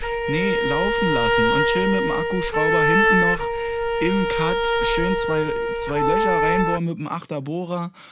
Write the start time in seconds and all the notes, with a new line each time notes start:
0.02 A#4
2.52 A4
3.38 A#4
5.93 A4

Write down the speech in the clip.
Nee, laufen lassen und schön mit dem Akkuschrauber hinten noch im Cut schön zwei, zwei Löcher reinbohren mit dem Achterbohrer,